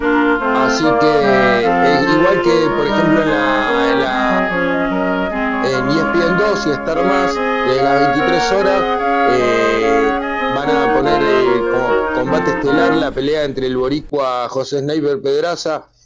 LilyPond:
<<
  \new Staff \with { instrumentName = "flute" } { \time 4/4 \tempo 4 = 147 ais'4 c''4 d''4 e''4 | f''4 c''4 cis''4 dis''4 | c''4 cis''4 dis''4 cis''8 dis''8~ | dis''4. cis''2~ cis''8~ |
cis''4 f''4 gis''4 f''4 | fis''4 gis''8 fis''8 f''4 dis''4 | f''8 fis''8 gis''4 fis''4 f''8 dis''8 | cis''8 c''8 cis''4 c''4 ais'4 | }
  \new Staff \with { instrumentName = "oboe" } { \time 4/4 f'2. g'4 | a'2 ais'2 | gis'4. g'8 gis'2 | ais'4 gis'4 f'2~ |
f'4 cis''4 dis''4 cis''4~ | cis''4 dis''4 cis''4 c''4 | cis''4 dis''4 cis''4 c''4 | ais'2 a'4 f'4 | }
  \new Staff \with { instrumentName = "clarinet" } { \time 4/4 d'4 c'4 ais2 | c'4 f'2 dis'4~ | dis'4 cis'4 c'4 cis'4~ | cis'4 c'4 gis2~ |
gis4 gis'2. | ais'4 gis'2.~ | gis'2 cis'8 dis'8 f'4~ | f'4 fis'8 dis'8 c'8 cis'16 dis'16 cis'4 | }
  \new Staff \with { instrumentName = "bassoon" } { \time 4/4 ais4 a4 ais4 g4 | f2 ais8 gis8 g4 | gis4 ais4 gis8 fis8 f4 | fis4 gis4 cis2~ |
cis4 cis'4 c'4 cis'4 | c'8 ais8 c'4 cis'4 gis4 | cis'4. c'8 ais4 a4 | ais4 dis4 f4 ais,4 | }
>>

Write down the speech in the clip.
Así que, eh, igual que, por ejemplo, en la, en la en ESPN 2 y Star Más, desde las 23 horas, eh, van a poner eh, como combate estelar la pelea entre el boricua José Sniper Pedraza